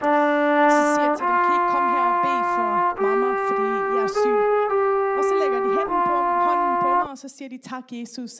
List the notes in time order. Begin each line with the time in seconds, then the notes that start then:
0.01 D4
1.19 F4
2.97 G4
4.13 G#4
4.68 G4
5.88 F4